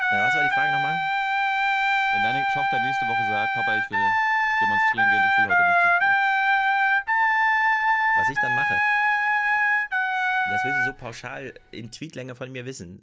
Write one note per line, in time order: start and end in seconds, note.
0.00 0.51 F#5
0.51 3.90 G5
3.92 4.96 A5
4.96 5.48 G5
5.49 6.00 F5
6.00 7.04 G5
7.06 8.34 A5
8.34 9.90 G#5
9.90 10.95 F#5